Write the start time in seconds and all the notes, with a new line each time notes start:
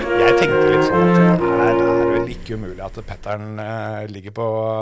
0.00 A#3 F4 A#4 C#5
0.46 D#3 F#4 C5
0.90 F3 F4 A4
1.17 D#4
1.37 A#2 C#4 F4 A#4